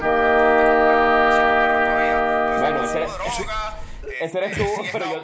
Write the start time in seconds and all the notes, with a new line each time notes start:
0.00 D#3 A#3 G4 D#5